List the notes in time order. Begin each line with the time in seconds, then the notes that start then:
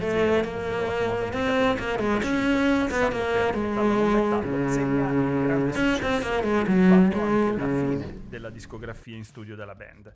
0.00 A3
0.44 A#3
1.33 C4
1.78 A#3
1.99 G#3
2.23 C#4
2.90 B3
3.11 A#3
3.53 G#3
4.43 C#3
5.75 C#4
6.02 C4
6.22 A#3
6.43 G#3
6.67 F#3
7.13 G#3
7.57 C#3